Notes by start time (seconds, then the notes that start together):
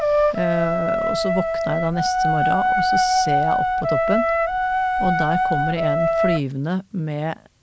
0.00 D5
0.33 E5
1.91 F#5
3.83 E5
4.46 F#5
5.74 E5